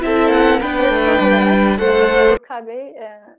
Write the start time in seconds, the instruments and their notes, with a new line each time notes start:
0.00 cello C4, viola E4, violin A4 E5
0.31 violin F#5
0.60 cello B3, viola D4, violin B4 G5
0.89 cello A3
1.20 cello G3
1.77 cello A3, viola A4, violin C5 F#5